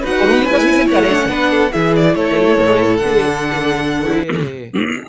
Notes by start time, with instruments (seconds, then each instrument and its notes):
0.00 cello D#4, viola F#4, violin B4 F#5
0.44 cello E4, viola E4, violin G#5
0.85 cello A3, violin C#5 F#5
1.09 viola D4
1.19 viola C#4
1.27 cello B3, viola D4, violin B4
1.50 violin A4
1.72 cello E3, viola E4, violin G#4 E5
1.95 violin D5
2.15 cello A3, violin A4 C#5
2.57 cello A2
2.97 cello D3, viola D4, violin F#5
4.05 viola E4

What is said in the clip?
por un libro sí se encarece. El libro este eh, fue